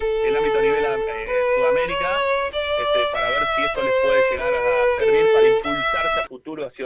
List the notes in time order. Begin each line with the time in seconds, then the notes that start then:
0.00 A4
1.27 B4
1.88 C#5
2.53 D5
3.14 E5
3.75 C5
4.39 B4
4.99 A4
5.63 E5